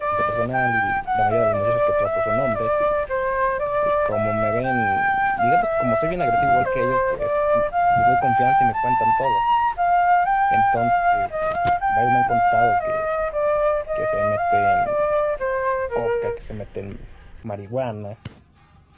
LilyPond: \new Staff \with { instrumentName = "flute" } { \time 4/4 \tempo 4 = 117 d''4 g''4 fis''8 e''8 d''4 | e''4 d''4 c''4 d''4 | e''4 g''4. f''8 e''4 | f''4 c''4 d''4 f''4 |
g''4 a''4 ais''4 f''4 | g''4 f''4 dis''8 f''8 g''4 | f''4 dis''4 d''4 dis''4 | f''4 d''4 c''4 ais'4 | }